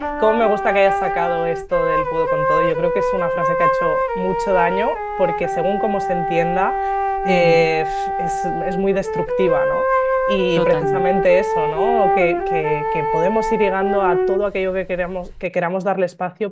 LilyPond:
\new Staff \with { instrumentName = "flute" } { \time 4/4 \tempo 4 = 133 d'4 g'2~ g'8. c''16~ | c''8 b'8 c''4 b'4 c''4~ | c''4 ais'2 gis'4 | g'1~ |
g'1 | a'8 b'8 c''2 b'4 | g'4 a'4 g'4 f'8 g'8 | a'2~ a'8 g'8 fis'4 | }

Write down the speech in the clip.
Cómo me gusta que hayas sacado esto del puedo con todo. Yo creo que es una frase que ha hecho mucho daño porque según cómo se entienda, eh, es, es muy destructiva, ¿no? Y totalmente. precisamente eso, ¿no? Que, que, que podemos ir llegando a todo aquello que queramos, que queramos darle espacio,